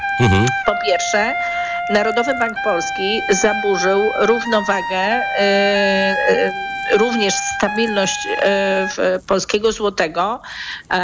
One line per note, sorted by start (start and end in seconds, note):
0.00 0.64 G5
0.64 2.55 F5
2.55 4.44 G5
4.44 5.08 A#5
5.10 5.74 G5
5.74 6.33 G#5
6.33 7.61 G5
7.65 8.93 G#5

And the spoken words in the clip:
Mhm. Po pierwsze, Narodowy Bank Polski zaburzył równowagę, yy, yy, również stabilność yy, polskiego złotego